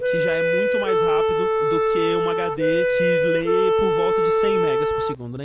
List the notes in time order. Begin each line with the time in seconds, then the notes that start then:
0.00 B4
0.85 A4
2.58 B4
3.44 A4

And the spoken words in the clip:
Que já é muito mais rápido do que um HD que lê por volta de 100 megas por segundo, né?